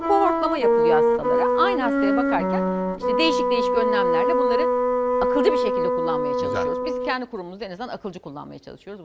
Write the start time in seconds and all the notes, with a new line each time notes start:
0.00 E4
0.59 A#3
1.21 B3
1.78 C#4
2.38 F#3
3.00 B3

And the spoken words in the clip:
Kohortlama yapılıyor hastalara. Aynı hastaya bakarken işte değişik değişik önlemlerle bunları akılcı bir şekilde kullanmaya Güzel. çalışıyoruz. Biz kendi kurumumuzda en azından akılcı kullanmaya çalışıyoruz.